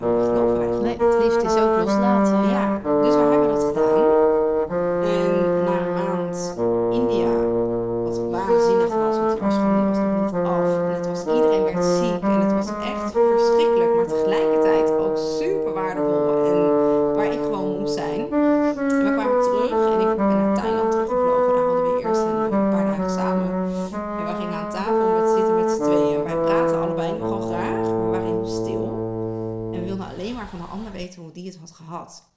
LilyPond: \new Staff \with { instrumentName = "bassoon" } { \time 4/4 \tempo 4 = 64 ais,4 ais8 a8 g4 d4 | dis4 f2 ais,4~ | ais,4 ais8 a8 g4 f4 | dis8 f8 g8 gis8 ais4 dis4~ |
dis4 d2~ d8 d'8 | cis'8 b8 a8 g8 a8 b4 a8 | g8 fis4 gis4 a4 d8 | e4 a,2. | }